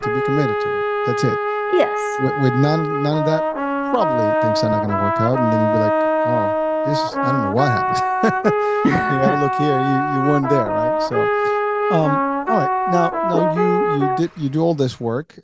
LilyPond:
\new Staff \with { instrumentName = "trombone" } { \time 4/4 \tempo 4 = 135 gis'1~ | gis'2. dis'4 | cis'4 dis'2 e'4 | dis'1 |
cis'4 fis'2 gis'4 | fis'2.~ fis'8 e'8 | dis'4 gis'2 cis'4 | fis'4. e'8 dis'8 gis'4 fis'8 | }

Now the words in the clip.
to be committed to it. That's it. Yes. With, with none none of that, probably things are not gonna work out, and then you'll be like, oh this is I don't know what happened. you got to look here. You you weren't there, right? So, um, all right. Now now you you did you do all this work,